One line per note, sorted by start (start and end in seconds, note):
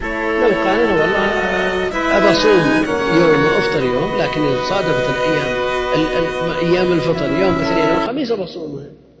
0.00 0.93 A3
0.00 0.95 E4
0.00 1.91 A4
0.00 0.96 C#5
0.93 1.40 G#3
0.93 1.90 F#4
0.93 1.91 D#5
1.41 1.89 F#3
1.91 2.86 G#3
1.91 2.36 E4
1.91 2.85 B4
1.91 2.38 E5
2.36 2.84 D#4
2.36 2.84 G#5
2.84 3.81 A#3
2.84 3.33 C#4
2.84 3.79 C#5
2.84 3.79 F#5
3.35 7.15 F#4
3.79 7.14 B3
3.79 7.60 B4
3.79 7.12 D#5
7.13 8.06 C#4
7.13 8.06 E4
7.13 8.06 E5
7.63 8.06 A4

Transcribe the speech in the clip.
لو قال أنا والله أبى أصوم يوم وأفطر يوم لكن إذا صادفت الأيام أيام الفطر يوم اثنين أو خميس بصومها